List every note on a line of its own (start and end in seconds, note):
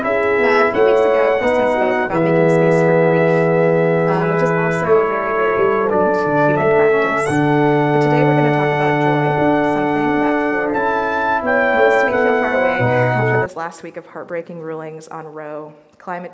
0.00 0.37 C#4
0.00 1.38 E4
0.00 0.72 G#4
0.00 0.73 E5
0.37 0.72 B3
0.72 1.41 A3
0.72 1.41 C#5
0.72 2.11 F#5
1.41 2.10 B3
1.41 2.09 D#4
1.41 1.74 B4
1.74 2.09 F#4
2.09 4.85 E3
2.09 4.16 B3
2.09 4.87 G#4
2.09 4.20 E5
4.19 5.89 E4
4.19 4.85 B4
4.85 5.54 A3
4.85 11.42 A4
4.85 5.88 C#5
5.57 5.92 G3
5.89 6.25 F#3
5.89 6.90 D4
5.89 6.56 D5
6.25 6.58 D3
6.56 7.27 A3
6.56 7.25 E5
6.90 7.24 C#4
7.25 9.35 D3
7.25 10.74 D4
7.25 10.70 F#5
9.38 10.73 D4
10.73 11.42 C#4
10.73 12.79 E4
10.73 11.42 A5
11.42 11.76 B3
11.42 12.10 C#5
11.42 12.11 G5
11.76 12.10 A3
12.10 12.79 B3
12.10 12.44 A4
12.10 13.46 F#5
12.50 12.78 C5
12.78 13.46 B2
12.78 13.46 D#4
12.78 13.12 B4
13.18 13.46 A4